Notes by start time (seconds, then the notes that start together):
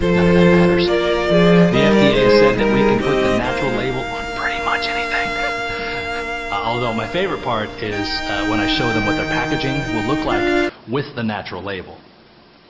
0.00 F3 F4 A4 C5
0.85 A#3 A#4 D5
1.30 F3 G#4
1.71 G3 D#4 A#4 D#5
1.93 D5
2.10 G#3 G#4 C5
2.56 G3 A#4
2.79 G#4
2.98 C4 G4 D#5
3.42 A#3 C5 F5
3.64 G#3
3.86 A#3 A#4
4.28 D4
7.90 D#4 G5
8.77 D#3
9.85 D#4
10.27 D4 F4 F5